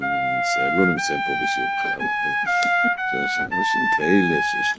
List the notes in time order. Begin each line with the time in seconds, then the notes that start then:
0.00 F5
0.97 G5
1.98 G#5
2.45 F5
2.97 F#5
3.50 A5
3.99 G#5